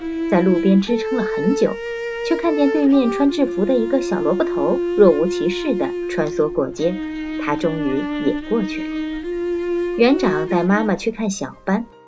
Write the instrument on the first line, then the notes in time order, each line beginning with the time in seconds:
viola
0.00 E4
0.87 A4
1.66 A#4
2.44 A4
2.91 G4
3.28 F4
6.79 D#4
7.61 D4
8.42 D#4
9.23 F4
10.06 F#4
10.47 F4
10.70 D#4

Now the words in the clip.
在路边支撑了很久，却看见对面穿制服的一个小萝卜头若无其事地穿梭过街。她终于也过去了。园长带妈妈去看小班，